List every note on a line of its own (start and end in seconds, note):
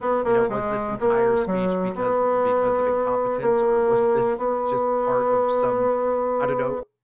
0.00 0.24 B3
0.24 0.48 A#3
0.49 0.97 G#3
1.00 1.46 A#3
1.46 1.94 F#3
1.94 3.41 B3
3.41 4.37 A#3
4.37 6.81 B3